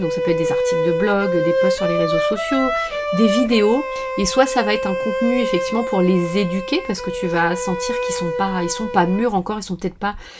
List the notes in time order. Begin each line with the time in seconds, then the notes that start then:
0.00 B4
1.20 C5
1.77 D5
2.35 E5
2.91 D5
3.49 C5
6.96 B4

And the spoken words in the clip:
Donc ça peut être des articles de blog, des posts sur les réseaux sociaux, des vidéos. Et soit ça va être un contenu effectivement pour les éduquer parce que tu vas sentir qu'ils sont pas, ils sont pas mûrs encore, ils sont peut-être pas,